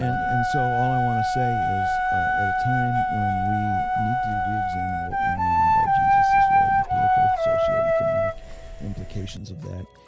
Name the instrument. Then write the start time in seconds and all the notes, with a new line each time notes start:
flute
0.00 F#5
5.11 G5
5.37 A5
5.85 G5
6.86 F#5
7.35 E5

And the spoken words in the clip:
And and so all I want to say is, uh, at a time when we need to re-examine what we mean by Jesus is Lord and the political, socio-economic implications of that